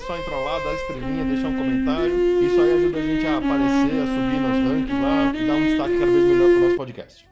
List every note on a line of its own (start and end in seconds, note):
0.00 0.97 C5
1.00 1.96 C4
1.96 2.93 F4
2.94 3.41 D#4
3.41 3.89 C#4
3.89 4.86 C4
4.89 5.34 C#4
5.34 5.82 D#4
5.85 6.77 F4